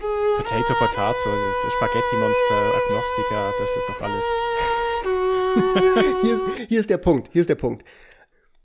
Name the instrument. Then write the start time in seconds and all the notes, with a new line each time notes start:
violin
0.00 G#4
0.44 A#4
0.94 B4
4.03 A#4
5.03 F#4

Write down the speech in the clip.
Potato, Potato, das Spaghetti-Monster, Agnostiker, das ist doch alles. hier, ist, hier ist der Punkt, hier ist der Punkt.